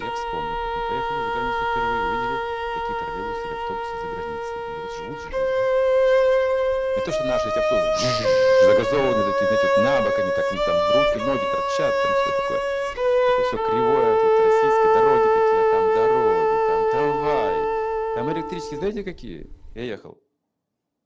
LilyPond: \new Staff \with { instrumentName = "violin" } { \time 4/4 \tempo 4 = 102 ais'1~ | ais'1~ | ais'4 c''2. | dis''2 c''4 cis''4~ |
cis''2 d''4 cis''4~ | cis''2 b'4 a'4~ | a'1~ | a'1 | }